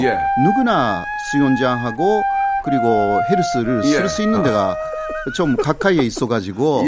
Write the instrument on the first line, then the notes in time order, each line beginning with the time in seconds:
flute
0.00 G5
0.64 G#5
1.97 G5
2.63 F5
3.63 D#5